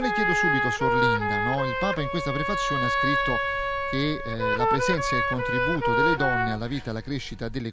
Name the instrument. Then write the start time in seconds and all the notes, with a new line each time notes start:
oboe
0.00 G#4
0.79 A#4
1.19 G#4
1.57 C5
1.96 C#5
4.38 B4
4.58 A4
4.77 B4
4.96 C#5
5.37 B4
5.80 A#4
6.17 F#4